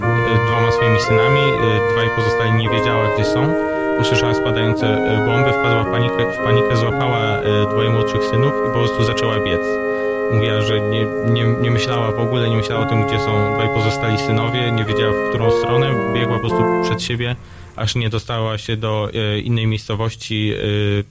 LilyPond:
<<
  \new Staff \with { instrumentName = "trumpet" } { \time 4/4 \tempo 4 = 113 d''4. dis''8 f''4 d''4~ | d''4 c''4 ais'2~ | ais'4 fis''4 f''4 dis''4~ | dis''4 f''4 dis''2~ |
dis''1~ | dis''1 | f''1 | dis''4 cis''2 c''4 | }
  \new Staff \with { instrumentName = "horn" } { \time 4/4 ais'2 c''4 ais'4~ | ais'4 gis'2 g'4~ | g'4 gis'2 ais'4 | gis'1~ |
gis'1~ | gis'1~ | gis'1~ | gis'4 f'4 e'4 f'4 | }
  \new Staff \with { instrumentName = "trombone" } { \time 4/4 f'1~ | f'4 dis'2.~ | dis'2 cis'2 | c'4 cis'4 c'2~ |
c'1~ | c'1 | cis'1 | c'4 ais4 g4 a4 | }
  \new Staff \with { instrumentName = "tuba" } { \time 4/4 ais,4 ais4 a4 ais4~ | ais4 c'8 cis'8 dis'2~ | dis'4 c'4 cis'4 fis4 | gis4 cis4 gis2~ |
gis1~ | gis1 | cis1 | gis4 ais2 f4 | }
>>